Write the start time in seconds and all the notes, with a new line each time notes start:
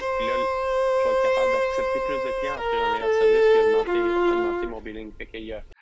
0.00 C5
2.57 A#4
3.00 A4
3.86 F4